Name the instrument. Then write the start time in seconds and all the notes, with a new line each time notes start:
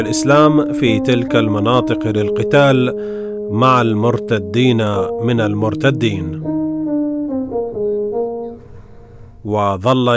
tuba
0.00 D#4
0.41 D4
0.86 C4
1.27 D4
1.71 D#4
2.13 G#3
4.93 A#3
5.34 D#3
6.44 D#4
6.85 D4
7.28 C4
7.51 A#3
7.73 G#3
8.12 A#3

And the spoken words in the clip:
الإسلام في تلك المناطق للقتال مع المرتدين من المرتدين. وظل